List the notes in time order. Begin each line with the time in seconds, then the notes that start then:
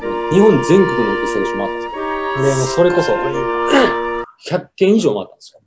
0.00 A#3 F4 D5 A#5
1.92 D#4 G4 C#5
2.33 E4
2.65 C5
2.83 F4 A5
3.31 A#3 D5 A#5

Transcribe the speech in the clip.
もう日本全国の福祉作業所回ったんです、僕。で、もうそれこそすごいな。100件以上回ったんですよ。